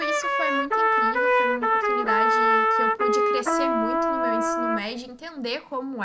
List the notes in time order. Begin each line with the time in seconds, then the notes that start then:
0.00 D5
0.22 C#5
0.70 A4
1.14 B4
1.61 A4
1.82 G#4
2.06 A4
2.99 G#4
3.46 E4